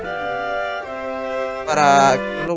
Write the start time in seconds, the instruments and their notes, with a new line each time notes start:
0.00 double bass B3, cello G4, violin D5, clarinet F5
0.82 double bass C4, violin C5, clarinet E5
1.65 double bass G3, violin B4, clarinet D5
2.08 cello F4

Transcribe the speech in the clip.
en el momento para que no lo